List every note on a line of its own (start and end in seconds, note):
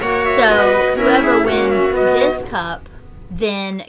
0.00 0.49 A#3
0.00 0.97 F#4
0.00 0.48 C#5
0.00 0.25 F#5
0.25 0.48 E5
0.48 0.96 B3
0.48 0.97 B4
0.48 0.96 D#5
0.96 1.44 C#4
0.96 1.45 E4
0.96 1.21 A#4
0.96 1.46 E5
1.21 1.45 G#4
1.45 1.94 A#3
1.45 1.90 C#4
1.45 2.44 F#4
1.45 1.70 F#5
1.70 1.94 E5
1.90 2.38 B3
1.90 2.42 B3
1.90 2.43 D#5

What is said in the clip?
So whoever wins this cup then